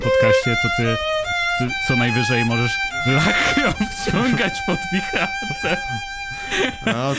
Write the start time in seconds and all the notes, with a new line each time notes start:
0.02 C5
0.42 F5
0.84 D#5
1.24 F5
1.69 G5
2.07 G#5
2.49 G5
2.90 F5
3.74 G5